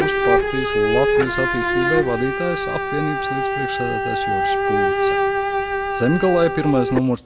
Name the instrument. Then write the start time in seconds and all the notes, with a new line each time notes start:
cello
0.00 G4
0.40 G#4
1.23 F4
2.02 G4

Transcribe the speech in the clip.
būs partijas Latvijas attīstībai vadītājs apvienības līdzpriekšsēdētājs Joris Pūce. Zemgalē pirmais numurs